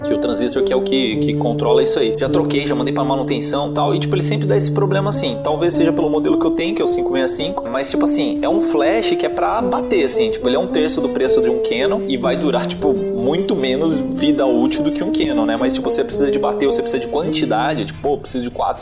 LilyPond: \new Staff \with { instrumentName = "tuba" } { \time 4/4 \tempo 4 = 108 d'4 g4 d4 a4 | d1~ | d4~ d16 cis'4 d'4 e'8.~ | e'16 f'4 cis'4 d'4 e'8.~ |
e'16 f'4 b4 a8 b8 c'8 b16~ | b16 a4 g8. f4 g4~ | g4 c'8 d'8 dis'8 d'8 dis'8 d'8 | c'8 ais8 gis4 ais4 dis4 | }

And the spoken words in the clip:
Que o transistor que é o que, que controla isso aí. Já troquei, já mandei pra manutenção e tal. E tipo, ele sempre dá esse problema assim. Talvez seja pelo modelo que eu tenho, que é o 565. Mas, tipo assim, é um flash que é pra bater, assim. Tipo, ele é um terço do preço de um Canon e vai durar, tipo, muito menos vida útil do que um Canon, né? Mas, tipo, você precisa de bater você precisa de quantidade, tipo, pô, preciso de 4,